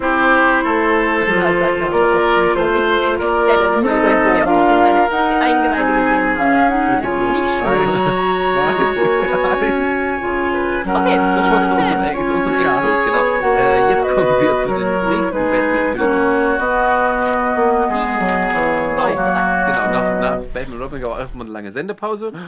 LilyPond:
<<
  \new Staff \with { instrumentName = "flute" } { \time 4/4 \tempo 4 = 94 c''2. d''4 | c''4 d''4 dis''4 f''4 | fis''4 gis''4 f''8 fis''8 gis''4 | ais''2 gis''2~ |
gis''4 fis''2 gis''4~ | gis''4 fis''4 dis''4 cis''4 | b'4 cis''4 dis''2~ | dis''4 cis''2 dis''4 | }
  \new Staff \with { instrumentName = "oboe" } { \time 4/4 g'4 a'2 ais'4 | c''4 ais'4 a'4 ais'4~ | ais'4 gis'2 cis''4~ | cis''1~ |
cis''8 b'8 ais'2 cis''4~ | cis''2 b'4 ais'4 | gis'4 fis'2. | gis'2 fis'2 | }
  \new Staff \with { instrumentName = "clarinet" } { \time 4/4 e'2 f'2~ | f'2 dis'4 f'4 | dis'2 cis'8 dis'8 f'4 | fis'1 |
f'4 cis'2 f'8 fis'8 | gis'4 fis'2~ fis'8 e'8 | dis'4 cis'4 b2~ | b2 ais4 fis4 | }
  \new Staff \with { instrumentName = "bassoon" } { \time 4/4 c'4 a4 f4 ais4 | a4 ais4 c'4 d'4 | dis'4 c'4 cis'4 cis4 | fis4. gis8 ais8 b8 cis'4 |
cis4 fis2 cis'4~ | cis'8 b8 ais4 b4 fis4 | gis4 ais4 b4. ais8 | gis8 fis8 e4 fis4 b,4 | }
>>